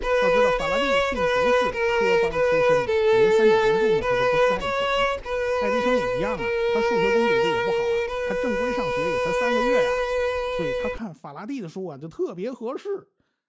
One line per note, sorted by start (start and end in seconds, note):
0.02 0.58 B4
0.58 1.14 C#5
1.14 1.72 B4
1.73 2.30 A#4
2.31 2.86 B4
2.86 4.01 A4
4.01 4.59 B4
4.60 5.18 C#5
5.24 6.37 B4
6.37 8.07 A#4
8.07 10.96 B4